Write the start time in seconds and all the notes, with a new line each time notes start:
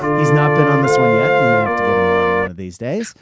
0.00 D3 F4 A4 D5
0.83 A3 C5 F5
1.65 A#3 A#4 D5